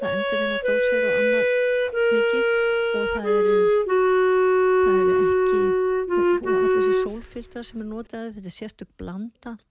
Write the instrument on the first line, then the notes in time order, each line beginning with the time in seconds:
clarinet
0.00 C#5
0.62 B4
1.92 A#4
3.23 G#4
3.86 F#4
6.07 F4
6.43 F#4